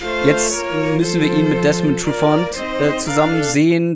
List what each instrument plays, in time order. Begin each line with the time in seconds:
0.00 cello A3, viola F4, violin C5 F5
0.48 cello A#3, violin A#4 C#5
0.99 cello F3, violin A4 C5
2.02 cello A#3, violin A#4 D5
2.52 cello C4, viola D#4, violin C5 D#5
3.05 viola D4, cello D4, violin A#4 F5
3.31 violin A4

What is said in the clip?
Jetzt müssen wir ihn mit Desmond Trufant äh, zusammen sehen.